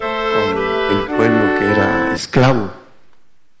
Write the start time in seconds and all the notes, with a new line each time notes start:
0.00 A3 A4 C5 E5
0.53 G4 B4
1.06 D4 F#4 A4 F#5
1.63 C4 E4